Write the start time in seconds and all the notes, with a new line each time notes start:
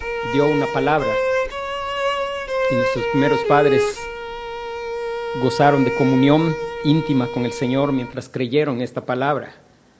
0.00 A#4
0.98 C5
1.50 C#5
2.47 C5
2.96 A#4
3.44 G#4
3.94 A#4